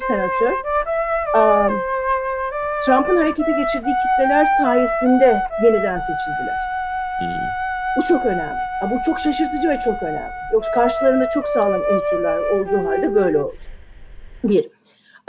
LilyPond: \new Staff \with { instrumentName = "flute" } { \time 4/4 \tempo 4 = 142 c''4. d''8 e''4 d''4 | c''2 d''2 | e''4 fis''4 g''4 e''4 | fis''4 e''4 fis''2~ |
fis''1~ | fis''1~ | fis''4 e''2 d''4~ | d''2 g'2 | }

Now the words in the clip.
senatör e, Trump'ın harekete geçirdiği kitleler sayesinde yeniden seçildiler. Hmm. Bu çok önemli. Bu çok şaşırtıcı ve çok önemli. Yoksa karşılarında çok sağlam unsurlar olduğu halde böyle oldu. Bir.